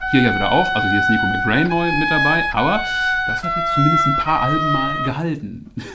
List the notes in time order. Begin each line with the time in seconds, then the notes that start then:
0.00 F#5
1.69 G#5
2.56 F#5
3.42 E5
4.25 D#5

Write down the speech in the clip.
Hier ja wieder auch, also hier ist Nico McBrain neu mit dabei, aber das hat jetzt zumindest ein paar Alben mal gehalten.